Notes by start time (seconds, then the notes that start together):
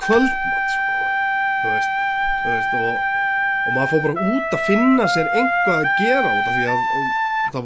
0.00 G5
4.15 E5
5.02 F5
5.83 G5
6.66 A5